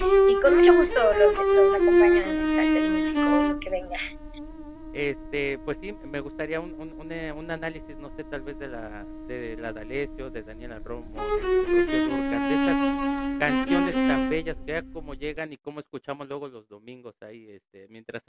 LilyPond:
\new Staff \with { instrumentName = "viola" } { \time 4/4 \tempo 4 = 134 g'4 f'4 ais'8 gis'8 g'4 | f'4 dis'2 d'4 | dis'1~ | dis'1~ |
dis'1~ | dis'1~ | dis'4 gis'8 fis'8 f'8 dis'8 cis'4~ | cis'2 c'8 cis'8 c'4 | }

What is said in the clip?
Y con mucho gusto los, los acompaño en el tag del músico o lo que venga. Este, pues sí, me gustaría un, un, un, eh, un, análisis, no sé, tal vez de la, de la D'Alessio, de Daniela Romo, de Rocío Durcal, de esas canciones tan bellas que como llegan y cómo escuchamos luego los domingos ahí, este, mientras